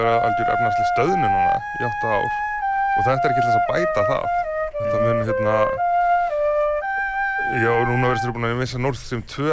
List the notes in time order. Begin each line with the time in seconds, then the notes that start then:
0.00 F5
1.06 G5
1.57 G#5
2.61 G5
3.14 F5
3.65 D#5
4.21 F5
4.43 D#5
4.73 D5
5.26 C5
5.77 F5
6.29 D5
6.81 G5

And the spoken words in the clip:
vera algjör efnahagsli stöðnu núna í 8 ár og þetta er ekki þess að bæta það. Þetta Mhm. mun hérna já, núna verður búin að missa Nord Stream 2